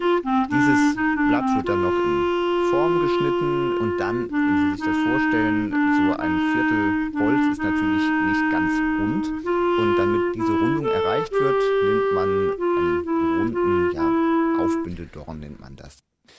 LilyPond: \new Staff \with { instrumentName = "clarinet" } { \time 4/4 \tempo 4 = 129 f'8 c'8 d'4 dis'8 d'8 c'8 f'8~ | f'1~ | f'4~ f'16 d'4 dis'4.~ dis'16~ | dis'16 d'4 dis'2 d'8.~ |
d'16 dis'2.~ dis'8.~ | dis'16 f'2 e'4 a'8.~ | a'16 g'2~ g'8. f'4 | e'4 f'4 e'2 | }